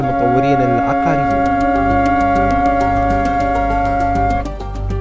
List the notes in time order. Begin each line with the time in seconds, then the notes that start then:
0.00 C#4 G#4 C#5 F5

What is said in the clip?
المطورين العقاريين.